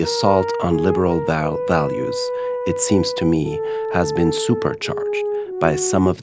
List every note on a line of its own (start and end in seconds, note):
0.02 0.67 A#4
0.67 1.01 G#4
1.02 1.36 A#4
1.40 3.42 B4
3.42 4.79 A4
4.81 5.45 G#4
5.45 6.13 F#4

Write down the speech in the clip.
assault on liberal val- values, it seems to me, has been supercharged by some of